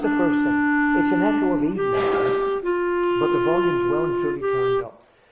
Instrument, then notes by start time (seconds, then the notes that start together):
clarinet
0.00 D4
1.74 G4
2.62 F4
4.39 G4